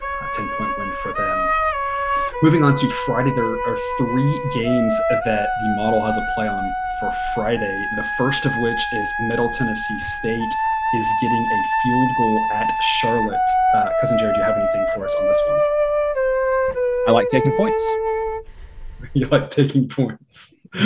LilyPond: \new Staff \with { instrumentName = "flute" } { \time 4/4 \tempo 4 = 104 cis''2 dis''4 cis''4 | b'1 | e''4 fis''2.~ | fis''4 gis''2.~ |
gis''2 a''2~ | a''2. fis''4 | e''2 d''2 | c''4 b'4 a'2 | }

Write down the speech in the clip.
uh, 10 point win for them. Moving on to Friday, there are three games that the model has a play on for Friday. The first of which is Middle Tennessee State is getting a field goal at Charlotte. Uh, Cousin Jared, do you have anything for us on this one? I like taking points. You like taking points.